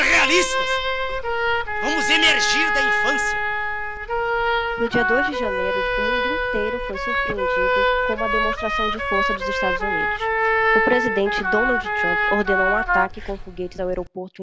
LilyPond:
\new Staff \with { instrumentName = "oboe" } { \time 4/4 \tempo 4 = 147 c''2. ais'4 | gis'1~ | gis'2 ais'2 | fis'4 b'2.~ |
b'4 cis''4 b'2 | cis''4 dis''4 cis''4 c''4 | gis'4 a'2~ a'8 gis'8 | fis'4 gis'4. fis'4 f'8 | }